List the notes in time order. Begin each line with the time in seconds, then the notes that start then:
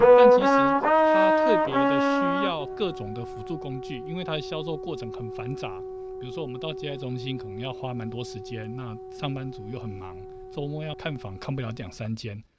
0.00 B3
0.40 C#4
0.84 D#4
1.72 C#4
2.51 F#4